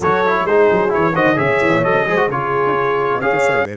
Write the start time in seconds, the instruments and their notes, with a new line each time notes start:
0.00 tuba F#3, trombone F#4, horn A4, trumpet C#5
0.26 trombone E4
0.44 tuba G#3, trombone D#4, horn G#4, trumpet C5
0.71 tuba F#3
0.89 tuba E3, trombone E4, trumpet C#5
1.13 tuba D#3, trombone F#4, horn C5, trumpet D#5
1.35 tuba C#3, trombone G#4, horn C#5, trumpet E5
1.61 tuba E3
1.83 tuba F#3, trombone A4, trumpet D#5
2.06 tuba G#3, trombone G#4, horn C5
2.16 trombone F#4
2.28 tuba C#3, trombone F4, horn G#4, trumpet C#5
3.20 tuba C#4, trombone G#4, horn C#5, trumpet F5